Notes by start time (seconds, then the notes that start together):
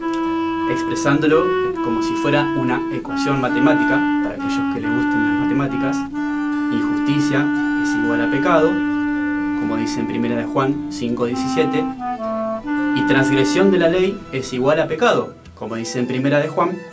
0.00 E4
1.29 F#4
1.73 E4
3.04 C#4
3.45 D4
4.35 C#4
4.80 D4
5.64 C#4
6.10 D4
11.29 C4
11.96 B3
12.17 A3
12.63 D4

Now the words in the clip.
expresándolo como si fuera una ecuación matemática, para aquellos que les gusten las matemáticas, injusticia es igual a pecado, como dice en 1 de Juan 5.17, y transgresión de la ley es igual a pecado, como dice en 1 de Juan